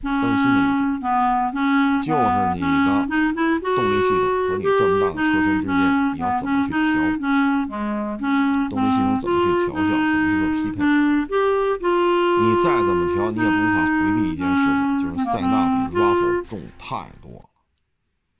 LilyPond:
\new Staff \with { instrumentName = "clarinet" } { \time 4/4 \tempo 4 = 117 cis'2 b4 cis'4 | b4 cis'4 dis'8 e'8 fis'4~ | fis'4 g'4 dis'4 cis'4 | b8 cis'8 dis'4 cis'4 gis4 |
cis'4 c'4 f'4 dis'4~ | dis'4 d'4 g'4 f'4~ | f'2 dis'2 | cis'4. c'16 ais16 c'4 f'4 | }